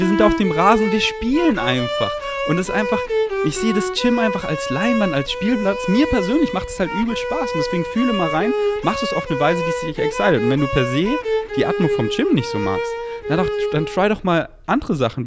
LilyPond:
\new Staff \with { instrumentName = "violin" } { \time 4/4 \tempo 4 = 136 e'4 a'2 b'8 cis''8 | d''4 cis''4 b'4 a'8 g'8 | fis'4 b'4 cis''2 | b'2.~ b'8 ais'8 |
b'2 cis''4 gis'4 | cis''4 b'4. a'8 b'8 gis'8 | cis''4 b'8 a'8 gis'2 | ais'2 gis'2 | }